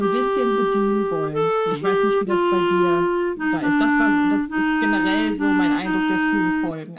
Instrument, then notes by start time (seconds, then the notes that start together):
clarinet
0.00 G4
1.32 A4
1.81 G4
2.26 F4
3.37 D#4
3.59 D4
4.48 D#4
5.36 D4
5.82 D#4